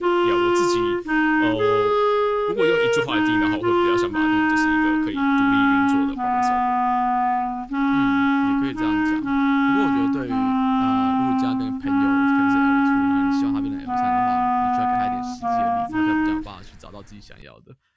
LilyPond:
\new Staff \with { instrumentName = "clarinet" } { \time 4/4 \tempo 4 = 117 f'2 dis'4 gis'4~ | gis'4 ais'4 dis'4 f'4 | dis'2 cis'2 | b2. cis'4~ |
cis'4 dis'4 cis'2 | c'2. cis'4~ | cis'2. b4~ | b2 ais4 dis'4 | }